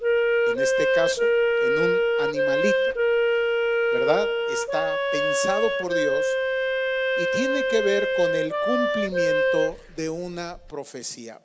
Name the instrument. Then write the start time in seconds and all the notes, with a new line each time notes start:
clarinet
0.00 A#4
0.55 C5
1.17 A#4
2.34 C5
2.95 A#4
4.67 C#5
5.87 C5
8.49 D5
9.11 C5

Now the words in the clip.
en este caso, en un animalito, ¿verdad? Está pensado por Dios y tiene que ver con el cumplimiento de una profecía.